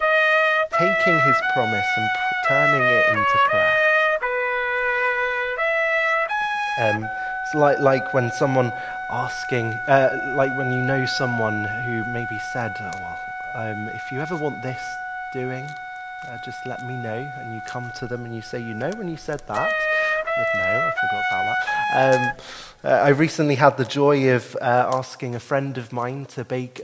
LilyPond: \new Staff \with { instrumentName = "trumpet" } { \time 4/4 \tempo 4 = 86 dis''4 e''4 fis''4. e''8 | dis''8 cis''8 dis''4 b'2 | e''4 gis''4 fis''2~ | fis''1~ |
fis''1~ | fis''1~ | fis''1 | dis''4 e''4 fis''4 gis''4 | }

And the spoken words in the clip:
Taking his promise and pr- turning it into prayer. Um, it's like, like when someone asking, uh, like when you know someone who maybe said, oh, well, um, if you ever want this doing, uh, just let me know. And you come to them and you say, you know, when you said that, no, I forgot about that. Um, uh, I recently had the joy of uh, asking a friend of mine to bake